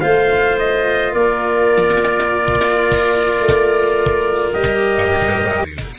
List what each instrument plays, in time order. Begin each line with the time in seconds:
0.00 tuba A3, cello F4, clarinet C5, trumpet F5
0.58 trumpet D#5
1.12 tuba A#3, clarinet A#4, trumpet D5
3.39 tuba A3
4.53 tuba G3, cello G4, trumpet D#5